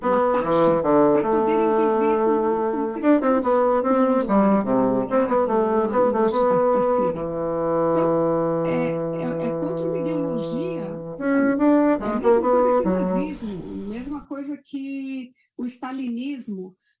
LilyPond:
\new Staff \with { instrumentName = "bassoon" } { \time 4/4 \tempo 4 = 145 b4 e4 d4 a4~ | a2.~ a16 d'8 c'16~ | c'16 b4 c'4 g4 c8.~ | c16 c'8 b8 a4 b8 a8 b8.~ |
b4~ b16 e2~ e8.~ | e1~ | e2. cis'4 | d'4 gis8 ais8 b4 fis4 | }